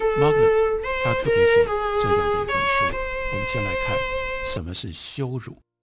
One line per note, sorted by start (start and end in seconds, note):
0.00 0.83 A4
0.83 1.25 C5
1.25 1.66 A#4
1.66 2.48 G#4
2.48 2.90 C#5
2.92 4.57 C5